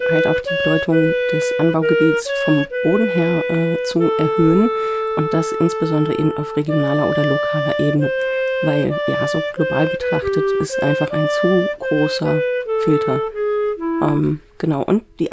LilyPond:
\new Staff \with { instrumentName = "clarinet" } { \time 4/4 \tempo 4 = 135 b'4 cis''4 b'2 | ais'4 cis''4 b'2~ | b'4 a'2.~ | a'2. d''4~ |
d''2 c''2 | d''4. c''4 b'8 g'4 | c''4 d''4. c''4 b'8~ | b'8 a'4. gis'4 e'4 | }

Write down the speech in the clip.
halt auch die Bedeutung des Anbaugebiets vom Boden her äh, zu erhöhen. Und das insbesondere eben auf regionaler oder lokaler Ebene, weil ja so global betrachtet ist einfach ein zu großer Filter. Ähm, genau, und die